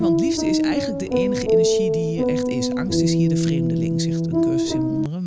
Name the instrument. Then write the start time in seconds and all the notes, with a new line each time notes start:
tuba
0.00 E4
0.37 D#4
0.71 C#4
1.10 B3
1.45 A3
2.17 B3
2.89 E3
4.32 E4
4.69 D#4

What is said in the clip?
Want liefde is eigenlijk de enige energie die hier echt is. Angst is hier de vreemdeling, zegt een cursus in wonderen.